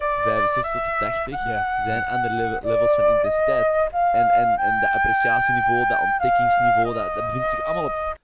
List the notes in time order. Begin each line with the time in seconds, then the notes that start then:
0.00 D5
0.63 E5
1.31 F#5
2.63 D5
3.23 D#5
3.92 F5
4.57 G5
6.19 F5
6.84 D#5